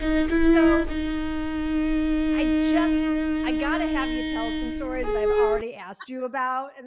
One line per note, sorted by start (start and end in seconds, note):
0.00 0.28 D#4
0.29 0.85 E4
0.88 5.03 D#4
5.03 5.59 G#4